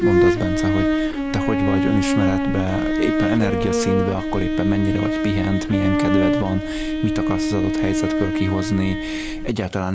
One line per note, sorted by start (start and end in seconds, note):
0.00 0.36 F4
0.36 1.12 D#4
1.14 2.66 C#4
2.68 3.39 D#4
3.39 4.15 A#3
4.17 5.69 D#4
5.70 6.43 D4
6.43 9.47 D#4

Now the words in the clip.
mondasz, Bence, hogy te hogy vagy önismeretbe, éppen energiaszintbe, akkor éppen mennyire vagy pihent, milyen kedved van, mit akarsz az adott helyzetből kihozni, egyáltalán